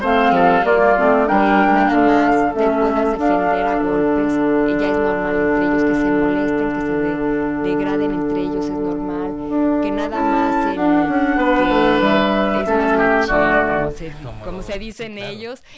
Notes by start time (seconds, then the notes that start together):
0.00 A3 C4 C5 F5
0.30 F3 A4
0.63 A#3 F4 D5
0.97 A3 C4
1.26 G3 D4 A#4 G5
1.90 D3 A4 F5
2.53 A3 C#4 E5
3.17 D4 F5
3.82 D3 F#5
9.48 D4
10.11 C#4 E4 A5
10.75 D4 F#5
11.08 C#4
11.36 B3 B4
11.69 A3
12.00 G3 E5
12.65 A3 C#4 A4
12.97 G4
13.27 D3 A3 F#4 D5